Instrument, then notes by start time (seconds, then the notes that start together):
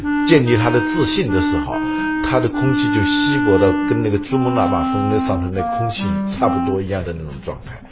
clarinet
0.00 D4
0.42 D#4
1.24 D4
1.68 D#4
2.49 D4
4.28 C4
5.53 A#3
5.94 G3
6.36 C4